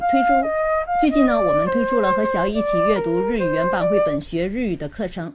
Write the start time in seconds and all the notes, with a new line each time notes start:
0.00 F5
0.42 D#5
0.86 F5
1.10 D#5
1.28 D5
1.66 C5
2.54 D5
2.95 A#4
3.39 C5
3.79 D5